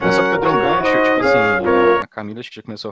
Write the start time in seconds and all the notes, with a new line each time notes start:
0.00 F#3 C#4 A#4 F#5
0.41 F#4 C#5
0.62 F4
0.79 D#4 C5 D#5
1.19 C#4 G#4 C#5 F5
1.59 C4 F4 A#4 C#5
1.84 A#3